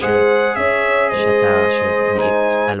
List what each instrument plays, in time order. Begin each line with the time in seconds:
0.00 tuba G#3, trombone G#4, horn C5, trumpet F#5
0.55 tuba C#4, horn C#5, trumpet E5
1.09 tuba G#3, horn C5, trumpet D#5
2.16 trombone D#4, trumpet G#5